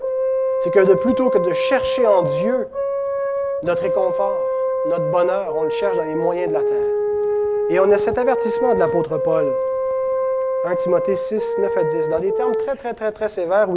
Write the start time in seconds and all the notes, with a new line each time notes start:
0.00 C5
2.71 C#5
3.64 C5
5.45 A#4
6.36 G#4
8.18 A#4
9.09 C5
11.36 A#4
12.26 A4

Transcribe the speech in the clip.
C'est que de plutôt que de chercher en Dieu notre réconfort, notre bonheur, on le cherche dans les moyens de la terre. Et on a cet avertissement de l'apôtre Paul, 1 Timothée 6, 9 à 10, dans des termes très, très, très, très sévères où